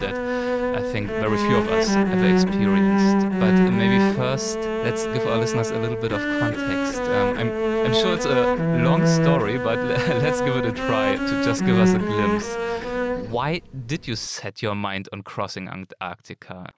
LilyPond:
\new Staff \with { instrumentName = "cello" } { \time 4/4 \tempo 4 = 145 b2~ b8 a8 gis4 | a8 g8 fis4 g2 | fis4 g4 a2~ | a2~ a8. d'4 cis'16~ |
cis'8. b4 a2 b16~ | b8. e2 b4~ b16~ | b2 c'4 cis'4 | fis4 gis4 ais4 b4 | }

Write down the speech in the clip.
that I think very few of us ever experienced. But maybe first, let's give our listeners a little bit of context. Um, I'm, I'm sure it's a long story, but let's give it a try to just give us a glimpse. Why did you set your mind on crossing Antarctica?